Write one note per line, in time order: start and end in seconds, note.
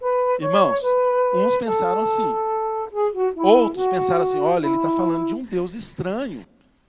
0.00 0.39 B4
0.39 0.80 C#5
0.80 1.63 B4
1.63 2.89 A4
2.91 3.12 G#4
3.12 3.33 F#4
3.33 3.73 E4
3.73 4.57 F#4
4.58 5.42 E4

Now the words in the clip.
Irmãos, uns pensaram assim. Outros pensaram assim: olha, ele está falando de um Deus estranho.